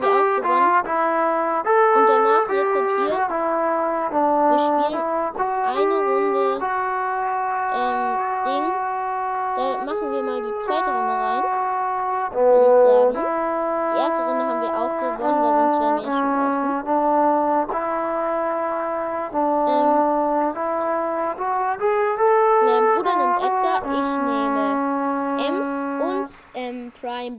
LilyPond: \new Staff \with { instrumentName = "trombone" } { \time 4/4 \tempo 4 = 73 g'8 f'8 e'4 a'4 g'8. fis'16 | e'4 d'4 e'8 fis'8 g'4 | fis'1 | gis'4 fis'2 b4 |
e'2~ e'8 d'4 cis'8~ | cis'8 d'4 e'2 d'8~ | d'4 e'4 fis'8 gis'8 a'4 | f'8 fis'8 cis'2. | }